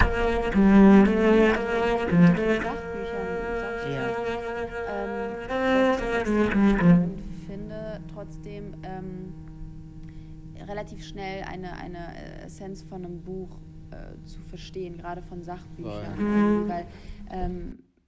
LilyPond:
\new Staff \with { instrumentName = "cello" } { \time 4/4 \tempo 4 = 115 ais4 g4 a4 ais4 | f8 a8 ais2.~ | ais2~ ais8 c'4 ais8 | gis8 g8 f8 dis2~ dis8~ |
dis1~ | dis1~ | dis1~ | dis2. gis4 | }